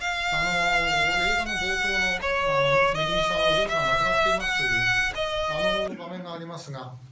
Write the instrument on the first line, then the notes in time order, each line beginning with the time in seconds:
violin
0.00 F5
1.46 F#5
2.21 C#5
2.94 D#5
3.68 E5
4.39 F#5
5.15 D#5